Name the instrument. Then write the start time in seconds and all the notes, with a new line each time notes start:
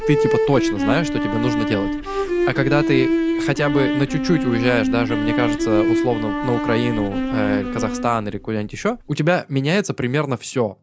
viola
0.00 A4
0.53 E4
0.76 C#4
0.98 D4
2.04 G4
2.27 F4
2.53 E4
3.55 D4
4.08 C4
5.08 D4
5.58 E4
6.09 D4
7.10 C4
7.61 B3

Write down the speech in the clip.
Ты типа точно знаешь, что тебе нужно делать. А когда ты хотя бы на чуть-чуть уезжаешь, даже, мне кажется, условно на Украину, э, Казахстан или куда-нибудь еще, у тебя меняется примерно все.